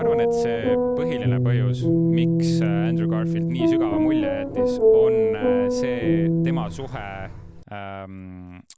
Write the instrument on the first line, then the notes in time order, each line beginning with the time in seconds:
tuba
0.00 A#3
0.63 B3
1.23 B2
1.81 E3
3.59 E4
3.91 D#4
4.19 C#4
4.55 B3
4.79 A3
5.41 B3
6.01 E3